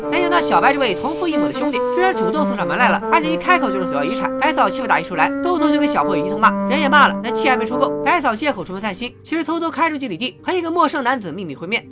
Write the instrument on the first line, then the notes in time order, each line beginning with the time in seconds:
bassoon
0.00 D3
1.30 D4
1.53 C4
1.59 D4
1.72 B3
2.11 A3
2.34 G3
2.58 F3
2.78 G3
3.00 A3
3.21 F3
3.42 C4
5.11 C#4
5.56 D4
5.97 D3
6.41 G3
7.25 A3
7.68 D3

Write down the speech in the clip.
没想到小白这位同父异母的兄弟，居然主动送上门来了，而且一开口就是索要遗产。白嫂气不打一处来，兜头就给小辉一通骂，人也骂了，那气还没出够。百草借口出门散心，其实偷偷开出去李地，和一个陌生男子秘密会面。